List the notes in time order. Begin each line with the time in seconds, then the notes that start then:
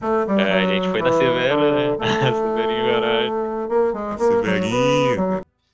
0.01 A3
0.27 G3
0.48 F#3
0.98 E3
1.48 D3
1.98 A3
3.69 A#3
3.93 G#3
4.18 A#3
4.45 F#3
4.69 B3
5.16 F#3